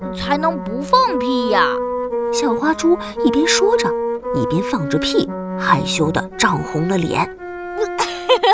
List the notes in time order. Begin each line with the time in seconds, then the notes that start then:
0.00 F#3
1.04 B3
2.09 A#3
2.61 G#3
3.14 A#3
4.21 B3
4.73 C#4
5.26 F#3
6.30 F#4
7.37 F4